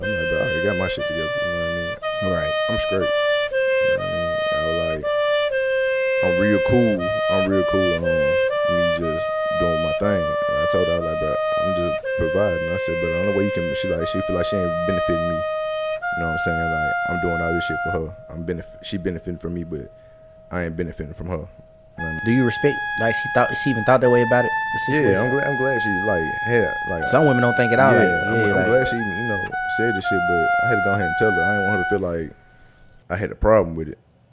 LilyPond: \new Staff \with { instrumentName = "clarinet" } { \time 4/4 \tempo 4 = 60 c''4 d''4 dis''4 d''8 c''8 | dis''4 d''8 c''4. dis''8 d''8 | c''8 d''8 dis''4 d''4 dis''4 | c''2 dis''2 |
f''2 dis''2~ | dis''2 gis''2 | a''4 gis''2 fis''4~ | fis''4 gis''8 fis''8 f''4 fis''4 | }